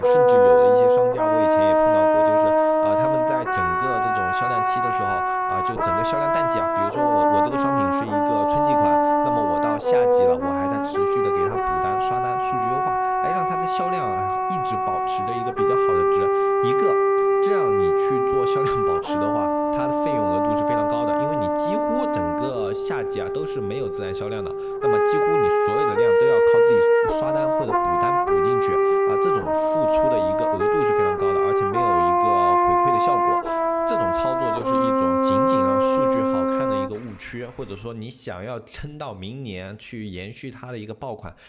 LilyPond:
\new Staff \with { instrumentName = "trombone" } { \time 4/4 \tempo 4 = 52 b4 dis'2 fis'4~ | fis'4 e'4 d'8 cis'8 d'4~ | d'8 b8 cis'8 g'8 fis'2~ | fis'4. g'2~ g'8~ |
g'8 d'2. g'8~ | g'4. gis'4 ais'4 dis'8 | f'8 g'4 dis'4 gis'8 g'8 f'8~ | f'4 e'4 c'2 | }